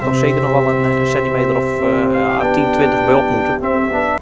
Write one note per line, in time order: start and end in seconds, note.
0.00 1.78 C3
0.00 2.40 C4
0.00 4.18 G4
0.00 2.11 E5
1.78 2.38 C4
2.12 2.40 F5
2.39 3.59 B3
2.39 3.60 D4
2.39 3.60 G5
3.60 3.90 C4
3.60 3.91 C4
3.60 4.18 E5
3.91 4.18 B3
3.91 4.18 D4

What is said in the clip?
toch zeker nog wel een, een centimeter of eh, ja, 10, 20 bij op moeten.